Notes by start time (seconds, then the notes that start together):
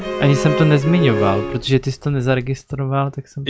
0.00 G#3 F#4 C5 D#5
0.80 C#3 F4 G#4 C#5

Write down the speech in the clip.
ani jsem to nezmiňoval, protože ty jsi to nezaregistroval, tak jsem to...